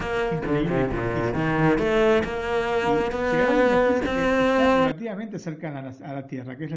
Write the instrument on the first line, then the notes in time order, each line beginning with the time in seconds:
cello
0.00 A#3
0.45 D3
0.69 C3
0.92 A#2
1.34 D#3
1.78 A3
2.24 A#3
3.11 B3
4.05 C4